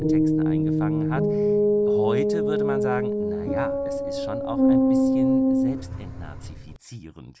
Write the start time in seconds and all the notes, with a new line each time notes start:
0.00 D#3
1.14 G#3
3.46 C#4
4.56 C4